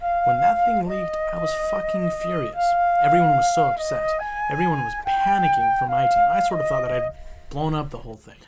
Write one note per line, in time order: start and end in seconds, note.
0.00 0.84 F5
0.86 2.52 D#5
2.52 3.77 F5
3.77 4.19 D#5
4.19 5.03 G#5
5.04 5.88 G5
5.88 6.50 F5
6.50 7.13 D#5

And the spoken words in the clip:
When that thing leaked, I was fucking furious. Everyone was so upset. Everyone was panicking for my team. I sort of thought that I'd blown up the whole thing.